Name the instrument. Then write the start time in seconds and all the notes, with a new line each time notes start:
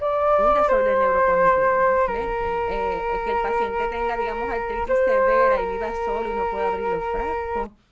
flute
0.00 D5
0.68 C5
2.07 A#4
4.88 C5
5.56 A#4